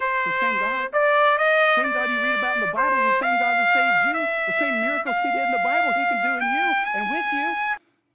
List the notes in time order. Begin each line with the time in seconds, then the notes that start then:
0.00 C5
0.92 D5
1.37 D#5
1.83 D5
2.76 C5
3.22 F5
4.13 E5
5.06 F5
6.40 G5
6.85 G#5